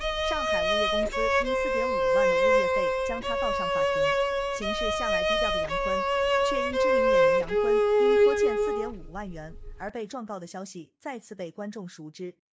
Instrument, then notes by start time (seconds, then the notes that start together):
violin
0.00 D#5
1.11 C#5
1.44 C5
3.22 C#5
4.61 D#5
5.68 C#5
6.72 C5
7.48 G#4